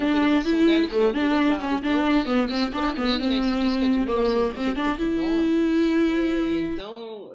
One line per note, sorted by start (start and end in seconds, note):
0.00 0.44 D4
0.44 0.90 E4
0.91 1.13 A3
1.13 1.59 D4
1.59 1.82 C#4
1.82 2.25 D4
2.25 2.48 B3
2.49 2.71 C4
2.72 2.95 D4
2.96 3.19 B3
3.19 4.07 C4
4.07 4.52 A#3
4.56 4.75 C4
4.75 4.98 D4
4.98 6.79 E4